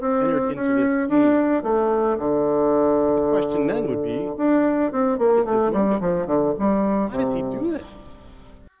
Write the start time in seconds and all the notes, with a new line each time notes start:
0.00 C4
0.54 C#4
1.08 D4
1.63 A3
2.18 D3
4.37 D4
4.91 C4
5.18 A#3
5.44 A3
5.72 G3
6.00 F3
6.26 D3
6.58 G3
7.10 C3